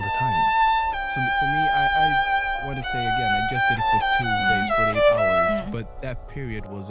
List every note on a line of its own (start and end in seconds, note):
0.00 0.93 A5
0.93 2.82 G5
2.83 3.53 F#5
3.53 3.77 G5
3.78 4.01 A5
4.01 4.22 G5
4.22 4.69 F#5
4.69 4.92 E5
4.94 5.17 D5
5.17 5.64 E5